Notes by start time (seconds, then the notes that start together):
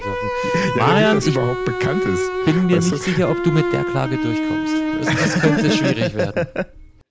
0.00 B4
0.81 A4
1.02 G4
1.21 F#4
3.22 F4
4.02 D#4
5.41 D4
5.59 D#4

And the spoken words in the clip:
dürfen. Lausitz. Ja, damit Marian, das ich überhaupt bekannt ist. bin mir Weißt nicht du? sicher, ob du mit der Klage durchkommst. Das, das könnte schwierig werden.